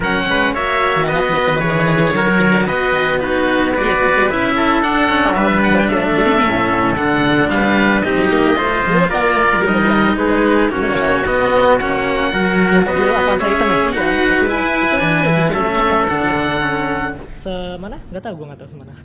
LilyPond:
<<
  \new Staff \with { instrumentName = "oboe" } { \time 4/4 \tempo 4 = 112 fis''4 e''4 dis''4 cis''4~ | cis''4 dis''4 b'4 d''4 | e''4 fis''4 e''8 fis''16 g''16 e''4~ | e''4 fis''4 f''4 dis''4~ |
dis''4 d''4 dis''4 b'4 | cis''4 dis''4 fis''2 | dis''4 e''4 fis''4 gis''4~ | gis''4 e''4 fis''2 | }
  \new Staff \with { instrumentName = "trumpet" } { \time 4/4 ais'8 b'8 cis''4 b'2 | ais'4 b'4 fis'4 b'4~ | b'8 a'4. b'4 a'4~ | a'2 b'4 g'4 |
c''4 ais'2 gis'4 | fis'2. ais'4 | b'4 cis''4 b'2~ | b'4 a'2. | }
  \new Staff \with { instrumentName = "cello" } { \time 4/4 cis'4 fis'2 gis'4 | fis'2 dis'4 fis'4 | e'4 d'8 cis'8 d'2 | cis'4 d'2 dis'4 |
f'2 dis'2 | cis'4 b4 cis'4 fis'4~ | fis'4 gis'4 fis'4 e'4 | d'8 e'8 cis'4 d'4 cis'4 | }
  \new Staff \with { instrumentName = "cello" } { \time 4/4 fis8 gis8 ais4 b4 e4 | fis4 b2. | cis'4 d'4 g4 a4 | a,4 d4 g4 c'8 ais8 |
a8 f8 ais4 g4 gis4 | ais4 b4 ais4 fis4 | b4 cis'4 dis'4 e'4 | e4 a4 d2 | }
>>